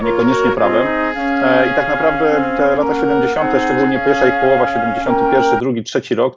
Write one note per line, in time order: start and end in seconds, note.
0.00 0.57 A#3
0.00 0.27 F4
0.00 0.56 A#4
0.00 0.56 C#5
0.27 0.55 F#4
0.56 1.15 C4
0.56 0.83 F4
0.56 2.80 G#4
0.56 1.13 D#5
0.83 1.11 D#4
1.14 3.35 C#4
1.14 2.27 C#4
1.14 2.82 F5
2.29 2.80 C4
2.80 3.36 A#3
2.80 3.36 A#4
2.80 3.93 F#5
3.35 3.92 C4
3.35 3.91 D#4
3.35 5.04 G#4
3.92 5.04 C#4
3.92 5.60 C#4
3.92 5.05 F5
5.04 5.60 A#3
5.04 5.60 A#4
5.04 5.60 G5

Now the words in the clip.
niekoniecznie prawem. E, I tak naprawdę te lata 70., szczególnie pierwsza ich połowa, 71, drugi, trzeci rok,